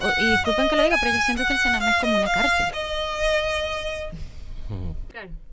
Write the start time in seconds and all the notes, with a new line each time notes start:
0.00 F#5
0.44 D#5
0.90 G#5
1.36 F#5
1.80 F5
2.03 D#5
2.25 F5
2.73 D#5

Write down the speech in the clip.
y disculpen que lo diga, pero yo siento que el Sename es como una cárcel. Ujú. Claro.